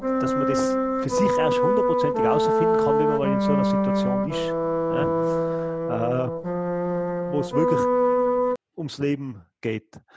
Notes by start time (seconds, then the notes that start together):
0.00 C4
1.08 B3
2.13 A3
3.21 G3
4.27 E3
6.43 F3
7.50 B3